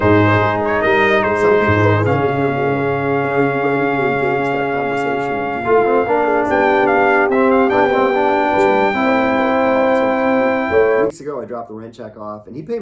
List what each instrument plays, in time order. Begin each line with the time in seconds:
0.00 tuba G#2, trombone D#4, horn G#4, trumpet C5
0.40 tuba G#3
0.65 trumpet C#5
0.80 tuba G3, horn A#4, trumpet D#5
1.22 tuba G#3, horn G#4, trumpet C5
1.65 tuba G#2
2.05 tuba C#3, trombone C#4, trumpet F5
5.64 tuba A3, trombone F4, horn F4
5.85 trombone C4
6.06 tuba A#3, trombone D4, horn A#4
6.24 horn G#4
6.47 tuba B3, horn G4, trumpet G5
6.86 trumpet F5
7.29 tuba C4, trombone C4, trumpet E5
7.50 trumpet F5
7.69 tuba B3, trombone D4, trumpet G5
7.92 trombone C4
8.13 trombone D4
8.50 tuba G3, horn B4
8.93 tuba C4, trombone E4, horn C5
10.69 tuba A3, horn C#5